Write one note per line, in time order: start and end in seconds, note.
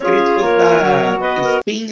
0.00 0.39 C#4
0.00 0.81 F4
0.00 0.43 G#4
0.00 1.20 C#5
0.41 0.80 A#3
0.41 1.20 A#4
0.80 1.19 F#3
0.80 1.62 F#4
1.19 1.60 B3
1.19 1.41 B4
1.19 1.60 D#5
1.43 1.62 A#4